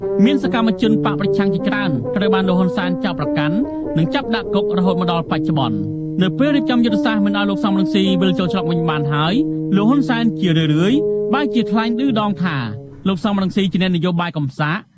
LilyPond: \new Staff \with { instrumentName = "tuba" } { \time 4/4 \tempo 4 = 149 g4 fis4 d4 g4 | c'4 b8 a8 b4 c'4 | d'4 dis'8 d'8 c'8 ais8 gis4 | ais4 dis2. |
dis'4 d'2 dis'4 | c'4 ais2 dis4~ | dis2. gis4~ | gis2 cis2 | }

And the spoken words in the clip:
មានសកម្មជនបកប្រឆាំងជាច្រើនត្រូវបានលោកហ៊ុនសែនចាប់ប្រកាន់និងចាប់ដាក់គុករហូតមកដល់បច្ចុប្បន្ននៅពេលរៀបចំយុទ្ធសាស្ត្រមិនឲ្យលោកសំរងស៊ីវិលចូលច្រកវិញបានហើយលោកហ៊ុនសែនជារឿយៗបែរជាថ្លែងឌឺដងថាលោកសំរងស៊ីជាអ្នកនយោបាយកំសាក